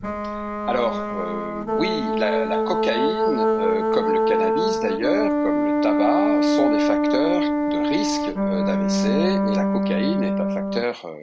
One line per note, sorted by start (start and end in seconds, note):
0.02 1.66 G#3
1.66 4.99 A3
5.00 8.33 D4
8.34 10.83 G3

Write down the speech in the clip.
alors euh, oui, la, cocaïne, euh, comme le cannabis d'ailleurs, comme le tabac, sont des facteurs de risque euh, d'AVC et la cocaïne est un facteur